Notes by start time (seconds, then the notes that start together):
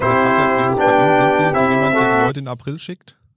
0.00 C4 E4 G4 C5
0.77 B3 D4 G5
1.53 C4 E4 E5
1.93 F#4 A4